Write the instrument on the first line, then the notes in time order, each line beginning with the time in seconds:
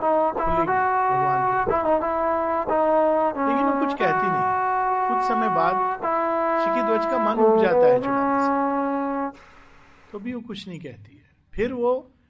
trombone
0.00 D#4
0.38 E4
0.67 F#4
1.69 E4
1.84 D#4
2.00 E4
2.69 D#4
3.35 C#4
3.99 F#4
6.02 E4
7.35 A3
7.68 B3
8.00 C#4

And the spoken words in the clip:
खुलेगी भगवान के प्रति। लेकिन वो कुछ कहती नहीं है। कुछ समय बाद सिखी ध्वज का मन उब जाता है चुड़ाले से। तो भी वो कुछ नहीं कहती है। फिर वो